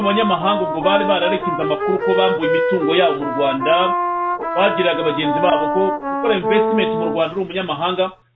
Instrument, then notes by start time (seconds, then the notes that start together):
trombone
0.00 F4
0.39 D#4
0.82 D4
1.20 D#4
1.41 F4
1.60 G4
1.79 G#4
2.00 A#4
2.41 B4
2.80 G4
3.21 E4
3.60 F4
4.41 E4
5.23 D4
6.00 C#4
6.40 A3